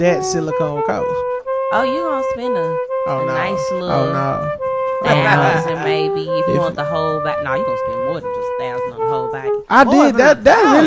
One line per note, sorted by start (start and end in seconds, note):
0.00 0.47 F#4
0.47 0.71 B4
0.72 0.94 A4
0.94 1.42 B4
1.44 2.39 C5
2.39 2.87 B4
2.87 3.84 C5
3.86 4.58 D5
4.58 5.30 C5
5.32 5.79 B4
5.79 6.25 G4
6.25 6.73 C5
6.75 7.46 D5
7.46 8.19 C5
8.20 8.93 B4
8.93 9.41 A4
9.41 9.65 G#4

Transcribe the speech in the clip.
that silicone cost? Oh, you gonna spend a, Oh a no. nice little Oh no. thousand maybe if you If- want the whole body. No, you're gonna spend more than just a thousand on the whole body. I More did that. That thousand.